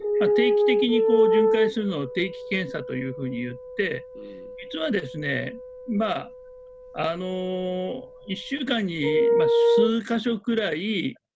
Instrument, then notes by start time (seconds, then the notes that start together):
horn
0.00 G#4
0.87 A4
1.73 B4
9.02 A#4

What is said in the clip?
まあ、定期的にこう巡回するのを定期検査というふうに言って、うん。実はですね、まあ、あの1週間に、まあ、数箇所くらい、